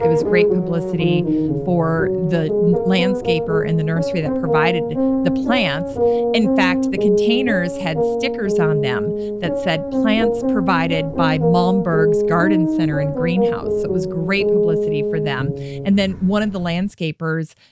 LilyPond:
\new Staff \with { instrumentName = "tuba" } { \time 4/4 \tempo 4 = 121 ais8 gis8 fis4 f8 dis8 cis4 | fis4 gis8 ais8 b8 ais8 gis4 | cis'8 c'8 ais4 c'4 cis'4 | ais4 c'4 gis4 cis'4 |
ais4 gis2 cis'4 | c'8 ais8 c'4 cis'8 c'8 ais4 | gis4 dis'4 cis'8 b8 ais8 gis8 | fis4 gis2 cis4 | }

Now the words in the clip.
It was great publicity for the landscaper and the nursery that provided the plants. In fact, the containers had stickers on them that said plants provided by Malmborg's Garden Center and Greenhouse. So it was great publicity for them. And then one of the landscapers